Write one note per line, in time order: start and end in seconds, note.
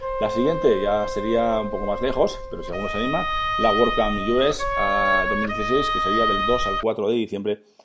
0.00 2.71 C5
2.71 4.53 D#5
4.58 5.48 C#5
5.48 6.83 D#5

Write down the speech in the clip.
La siguiente ya sería un poco más lejos, pero si alguno se anima, la WordCamp US 2016, que sería del 2 al 4 de diciembre